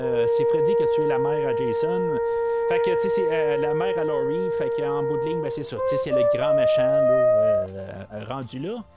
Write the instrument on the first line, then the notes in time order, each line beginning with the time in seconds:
horn
0.00 A#4
5.74 C5
6.09 D5
6.39 D#5